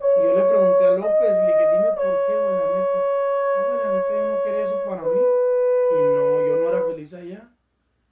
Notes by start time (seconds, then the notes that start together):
0.00 C#5
1.01 D#5
1.97 C#5
5.01 B4